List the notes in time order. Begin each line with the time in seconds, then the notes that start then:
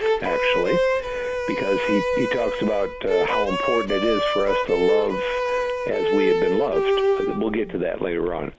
0.00 A4
0.24 B4
0.65 C5
1.01 B4
3.07 A4
3.27 B4
3.46 C#5
3.88 D5
4.46 B4
4.67 A4
5.09 B4
5.92 A4
6.70 G4